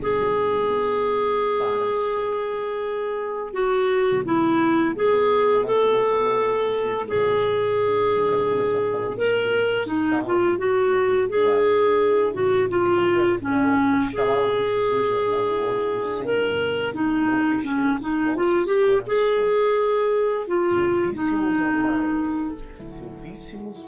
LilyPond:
\new Staff \with { instrumentName = "clarinet" } { \time 4/4 \tempo 4 = 85 gis'1~ | gis'4 fis'4 e'4 gis'4 | a'2 gis'2~ | gis'4 ais'4 dis'8 f'8 fis'4 |
gis'4. fis'8 f'4 cis'4 | gis'2. ais'4 | dis'4 cis'8 dis'8 f'8 g'8 gis'4~ | gis'4 f'4 dis'2 | }